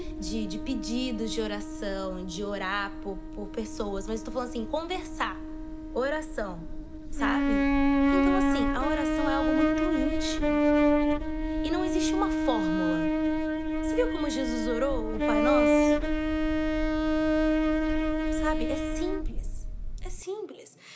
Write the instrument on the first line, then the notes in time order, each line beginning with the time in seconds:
viola
0.00 D#4
7.18 C#4
8.80 D#4
10.40 D4
11.19 D#4
15.19 D4
16.01 D#4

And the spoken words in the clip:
de, de pedidos de oração, de orar por, por pessoas, mas eu tô falando assim, conversar, oração, sabe? Então, assim, a oração é algo muito íntimo. E não existe uma fórmula. Você viu como Jesus orou o Pai Nosso? Sabe? É simples. É simples.